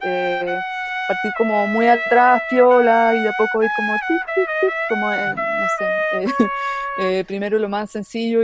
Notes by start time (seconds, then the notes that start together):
0.00 G5
0.46 F#5
1.35 E5
2.69 F#5
3.60 G#5
4.01 F#5
4.26 E5
4.47 D#5
4.67 E5
4.89 F#5
5.36 E5
5.77 D#5
6.26 C#5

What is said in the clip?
Eh, partir como muy atrás, piola, y de a poco ir como tic, tic, tic, como, eh, no sé, primero lo más sencillo